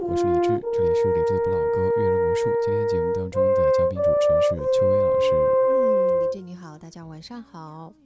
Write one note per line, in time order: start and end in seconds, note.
0.00 0.61 F4
0.63 3.33 A#4
3.33 3.93 C5
3.96 4.56 D5
4.57 6.39 C5